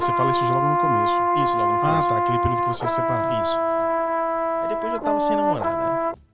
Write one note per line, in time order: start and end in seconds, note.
0.00 2.78 F4
2.82 5.02 E4
5.02 5.57 D4
5.63 6.14 E4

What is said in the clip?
Você fala isso já logo no começo. Isso, logo no Ah, começo. tá. Aquele período que vocês se separaram. Isso. Tá. Aí depois eu tava sem namorada, né?